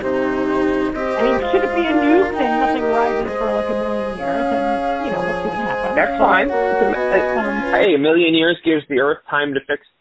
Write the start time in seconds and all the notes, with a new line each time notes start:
0.00 C3 D#4 G4 C5
0.93 C4 G4 C5 D#5
1.17 A#3
1.38 G#3 F4 F5
1.86 D4 A#4
2.31 D#4 G5
2.76 D#3 G4 D#5
3.24 G#3 G#4 C5
4.16 C#4 C#5 F5
5.09 F3 G#5
5.55 G#3 C5
5.98 C#4 C#5 F5
6.47 A#3 F#4 F#5
6.92 B3 D#5 G#5
7.36 C#4 F4 C#5
7.60 B4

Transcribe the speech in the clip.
I mean, should it be a nuke? Then nothing rises for like a million years, and you know we'll see what happens. that's But, fine. A, Um, hey, a million years gives the Earth time to fix